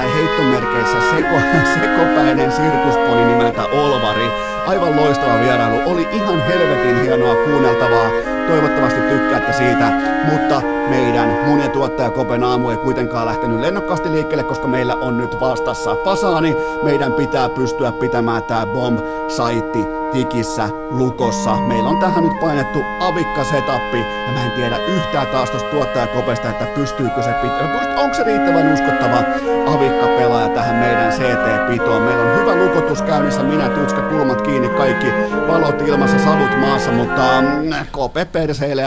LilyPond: <<
  \new Staff \with { instrumentName = "flute" } { \time 4/4 \tempo 4 = 51 dis''4 f''4 fis''8 f''8 dis''4 | f''4 dis''4 cis''4 dis''4 | f''8 fis''8 gis''4 g''2~ | g''1~ |
g''2 ais''4 gis''4~ | gis''4 dis''2 f''4~ | f''4 fis''4 f''8 dis''8 cis''4 | dis''8 cis''8 c''4 ais'4 gis'4 | }
  \new Staff \with { instrumentName = "oboe" } { \time 4/4 b'8 ais'8 gis'4 ais'4 c''4 | cis''4 c''4 ais'4 gis'4~ | gis'4 ais'2.~ | ais'1~ |
ais'2. c''4~ | c''2. cis''4 | gis'4 ais'4 gis'8 fis'8 f'4 | dis'4. gis'8 f'8 g'4 f'8 | }
  \new Staff \with { instrumentName = "cello" } { \time 4/4 gis'8 fis'8 f'8 dis'8 cis'4 gis'4~ | gis'4. fis'8 f'4 dis'4 | cis'8 dis'8 f'4 dis'2~ | dis'1~ |
dis'1~ | dis'4 gis'2. | cis'2 c'4 cis'4 | ais4 gis4. g8 gis16 ais16 c'8 | }
  \new Staff \with { instrumentName = "bassoon" } { \time 4/4 gis4 cis'8 c'8 ais4 gis4 | cis'4 gis4 ais4 c'4 | cis'4 d'4 dis'2~ | dis'4 dis2. |
dis'2 g4 gis4~ | gis2. cis4 | cis'8 c'8 ais4 gis4 ais4 | g4 gis8 f8 d8 e8 f4 | }
>>